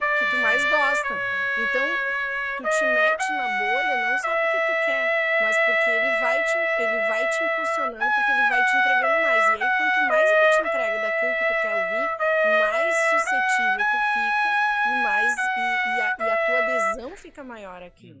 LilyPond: \new Staff \with { instrumentName = "trumpet" } { \time 4/4 \tempo 4 = 113 d''2 cis''2~ | cis''4 dis''4 fis''2 | e''1~ | e''2. gis''4 |
fis''4 e''4 fis''4 dis''4 | e''2. dis''4 | e''4 fis''4 gis''2~ | gis''4 fis''4. e''4. | }